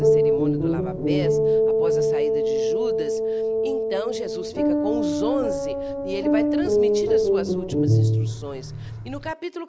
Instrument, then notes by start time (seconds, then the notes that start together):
tuba
0.00 A3
0.37 D3
0.59 E3
0.76 F#3
1.01 D3
1.21 A3
4.56 D4
5.40 C#4
6.22 D4
6.64 G#3
7.06 A3
7.23 G3
7.47 F#3
7.71 D3
7.86 A2